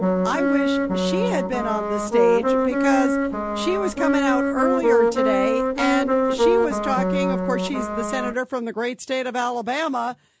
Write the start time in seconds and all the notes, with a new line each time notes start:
0.00 F#3
0.33 C#4
0.88 F#3
1.52 G#3
2.10 A#3
2.42 C4
2.69 C#4
3.31 G#3
3.96 C#4
4.55 C4
4.82 A#3
5.14 C4
5.75 C#4
6.06 C4
6.37 A#3
6.69 G#3
6.95 F#3
7.72 G#3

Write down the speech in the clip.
I wish she had been on the stage because she was coming out earlier today and she was talking. Of course, she's the senator from the great state of Alabama.